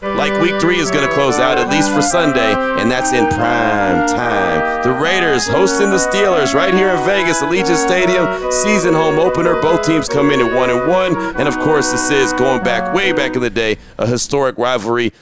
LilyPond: <<
  \new Staff \with { instrumentName = "flute" } { \time 4/4 \tempo 4 = 143 d''2 e''4 fis''4 | g''8 f''8 e''4 c''4 g''4 | f''2 dis''2~ | dis''4 cis''4 dis''4 e''4 |
fis''4 gis''4 fis''4 e''4 | dis''4 cis''4 dis''4 e''4 | cis''4 dis''4 cis''4 b'4~ | b'2 cis''4 b'4 | }
  \new Staff \with { instrumentName = "oboe" } { \time 4/4 b'2 cis''4 d''8 c''8 | b'4 g'2. | c''4 ais'4 g'2 | gis'4. fis'4. cis''4~ |
cis''8 b'4. cis''4 ais'4 | b'4 cis''4 b'2 | cis''4. b'4 ais'8 fis'4~ | fis'1 | }
  \new Staff \with { instrumentName = "clarinet" } { \time 4/4 g'2. a'4 | d'4 c'2 dis'4~ | dis'4 d'4 ais2 | b4 cis'4. b4 ais8 |
fis'4 e'4 cis'4 fis'4~ | fis'2. gis'4 | fis'2~ fis'8 e'8 dis'4~ | dis'2 ais4 dis'4 | }
  \new Staff \with { instrumentName = "bassoon" } { \time 4/4 g2 fis8 e8 d4 | g4 c'2~ c'8 ais8 | gis4 ais4 dis2 | gis4 ais4 b4 cis'4 |
dis'4 e'4 ais4 fis4 | b4 ais4 b8 ais8 gis4 | ais4 b4 fis4 b,4~ | b,4 b4 fis4 b,4 | }
>>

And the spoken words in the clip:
like week three is going to close out, at least for Sunday, and that's in prime time. The Raiders hosting the Steelers right here in Vegas, Allegiant Stadium, season home opener. Both teams come in at one and one. And of course, this is going back way back in the day, a historic rivalry.